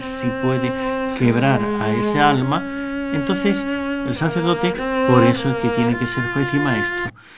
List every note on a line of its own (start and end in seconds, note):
0.00 1.18 C4
1.21 2.39 G#3
2.39 4.16 C#4
4.16 4.74 A#3
4.78 5.35 C4
5.35 5.91 A#3
5.91 7.09 F4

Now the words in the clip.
si puede quebrar a ese alma, entonces el sacerdote por eso es que tiene que ser juez y maestro.